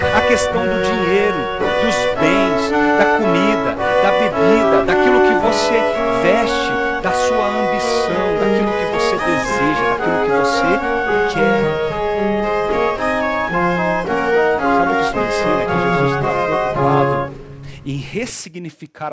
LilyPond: <<
  \new Staff \with { instrumentName = "clarinet" } { \time 4/4 \tempo 4 = 111 d''4 cis''2 d''4 | e''4 fis''4 e''4 d''4 | e''4 fis''4 e''2 | fis''4 dis''2.~ |
dis''4 gis''4. fis''8 f''4 | fis''4 f''8 dis''2~ dis''8 | gis''2 fis''4 f''4 | dis''4 f''8. fis''16 dis''4 cis''4 | }
  \new Staff \with { instrumentName = "viola" } { \time 4/4 b'4 ais'2 b'4 | a'2. b'4 | a'8 g'8 fis'4 b'4 cis''4~ | cis''4 b'2~ b'8 ais'8 |
b'8 cis''8 dis''8 c''8 cis''8 gis'4 ais'16 c''16 | cis''2. c''8 cis''8 | dis''8 cis''8 c''4 ais'4 gis'8 ais'8 | c''4 cis''4 c''4 gis'4 | }
  \new Staff \with { instrumentName = "trombone" } { \time 4/4 fis'1 | e'4 d'4 e'4 fis'4 | e'4 d'2 cis'4~ | cis'4 fis'2 gis'4~ |
gis'4 dis'8 f'4 dis'8 cis'4~ | cis'8 gis'8 ais'4 gis'2 | dis'4 f'8 dis'8 cis'8 dis'8 f'8 fis'8 | gis'2 fis'16 f'16 fis'8 f'4 | }
  \new Staff \with { instrumentName = "double bass" } { \time 4/4 b4 fis2 b4 | cis'4 d'4 cis'4 b4 | cis'4 d'4 gis4 ais4~ | ais4 b4. ais8 gis8 g8 |
gis8 ais8 c'8 gis8 ais8 c'8 cis'8 c'8 | ais8 gis8 g8 dis8 gis8 g8 gis8 ais8 | c'4 f4 ais4 cis'4 | gis8 fis8 f8 cis8 gis4 cis4 | }
>>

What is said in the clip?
a questão do dinheiro, dos bens, da comida, da bebida, daquilo que você veste, da sua ambição, daquilo que você deseja, daquilo que você quer. Sabe o que isso me ensina? Que Jesus está preocupado em ressignificar